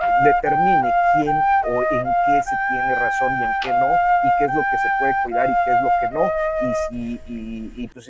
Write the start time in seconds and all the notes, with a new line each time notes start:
0.00 F5
0.44 G5
0.83 F5
1.26 G5
1.63 D#5
2.03 F5
2.45 G5
3.66 F5
4.47 G5
5.30 F5
6.11 D#5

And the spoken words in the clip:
determine quién o en qué se tiene razón y en qué no, y qué es lo que se puede cuidar y qué es lo que no, y si y, pues